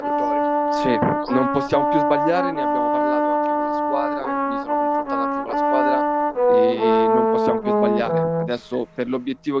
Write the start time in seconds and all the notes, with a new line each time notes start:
0.00 D4
1.28 C#4
1.70 D4
2.33 C#4
2.54 D4
4.25 C#4
4.66 D4
5.05 C#4
5.51 D4
6.34 B3
6.78 A3
7.62 G#3
8.05 E3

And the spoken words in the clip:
vittoria. Sì, non possiamo più sbagliare, ne abbiamo parlato anche con la squadra, mi sono confrontato anche con la squadra e non possiamo più sbagliare. Adesso per l'obiettivo